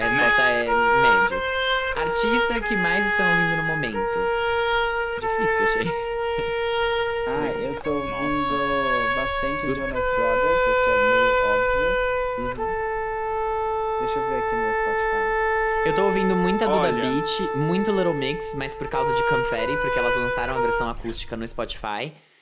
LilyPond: \new Staff \with { instrumentName = "oboe" } { \time 4/4 \tempo 4 = 92 gis'4 ais'4 c''4 ais'4 | gis'2 ais'2 | a'4 ais'2. | cis''2.~ cis''16 b'8.~ |
b'2.~ b'16 a'8.~ | a'1~ | a'1~ | a'4 ais'4 b'4. ais'8 | }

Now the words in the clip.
A resposta Next. é médio. Artista que mais estão ouvindo no momento? Difícil, achei. Ah, eu tô Nossa. ouvindo bastante Do- Jonas Brothers, o que é meio óbvio. Uhum. Deixa eu ver aqui no meu Spotify. Eu tô ouvindo muita Duda Olha. Beat, muito Little Mix, mas por causa de Confetti, porque elas lançaram a versão acústica no Spotify.